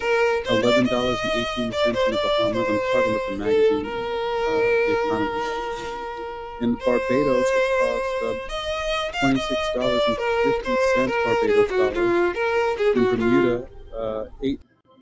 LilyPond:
\new Staff \with { instrumentName = "violin" } { \time 4/4 \tempo 4 = 141 ais'4 c''8 d''8 dis''2 | d''8 c''8 d''4 c''2 | a'4 ais'2.~ | ais'1 |
c''1 | dis''4. f''8 dis''4 d''4 | ais'4 c''4 ais'4 gis'8 fis'8 | f'4 ais'4 gis'8 fis'8 f'4 | }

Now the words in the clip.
eleven dollars and eighteen cents in the Bahamas. I'm talking about the magazine, uh, The Economist. In Barbados, it cost uh, twenty six dollars and fifty cents Barbados dollars. In Bermuda, uh, eight